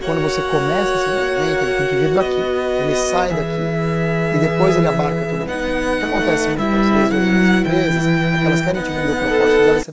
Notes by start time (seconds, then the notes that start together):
0.00 A#3 F#4 C#5 F#5
2.17 B3 B4 D#5
3.29 E3 G#4 E5
5.46 B3 D#4 F#5
6.02 A3
6.57 G3 E4 E5
7.10 F#3 F#5
7.64 E3 G5
8.74 B3 D#4 F#5
9.28 A4